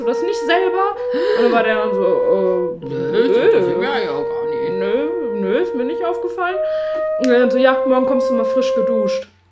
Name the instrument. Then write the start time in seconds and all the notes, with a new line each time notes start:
horn
0.00 A#4
0.94 B4
2.82 A#4
6.49 D#5
7.40 C5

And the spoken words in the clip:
du das nicht selber? Und dann war der dann so, äh, Nö, das ist mir ja auch gar nicht. nö, nö, ist mir nicht aufgefallen. Und dann so, ja, morgen kommst du mal frisch geduscht.